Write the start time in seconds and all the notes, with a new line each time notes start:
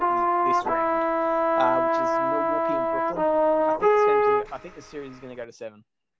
0.00 F4
0.67 E4
3.16 D#4
3.81 G#4